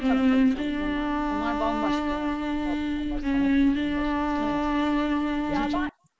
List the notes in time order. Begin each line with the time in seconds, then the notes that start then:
0.00 C4
0.57 D4
3.22 C#4
3.75 D4